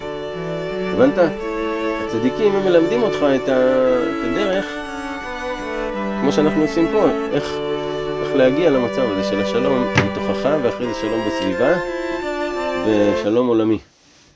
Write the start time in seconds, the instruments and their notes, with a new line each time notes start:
0.00 cello D3, viola F#4, violin A4 D5
0.34 cello E3
0.70 cello F#3
1.08 cello G3
1.37 cello A3, viola E4, violin C#5
2.07 cello D3, viola F#4, violin D5
3.47 cello D4
3.84 cello C#4, viola E4, violin E5
4.52 cello D4, viola D4, violin F#5
4.85 cello C#4
5.23 cello B3, violin B4
5.60 cello A3
5.93 cello G3, violin E5
6.61 cello A3, viola C#4, violin A4
7.30 cello D3, viola F#4, violin D5
8.71 cello G3, viola G4, violin B4
10.83 cello E4, violin C5 A#5
11.51 cello F4, viola F4, violin A5
11.86 cello E4
12.22 cello D4, violin D5
12.54 cello C4
12.90 cello A3, violin C5